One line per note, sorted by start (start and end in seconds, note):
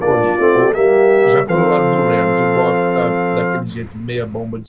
0.00 0.36 A#3
0.00 0.38 D4
0.00 0.72 F4
0.00 0.73 D5
0.38 0.75 A3
0.38 0.72 C4
0.72 1.48 G3
0.72 1.44 A#3
0.72 1.45 G4
0.72 1.46 E5
1.46 3.65 F3
1.46 3.66 C4
1.46 3.63 A4
1.46 3.65 F5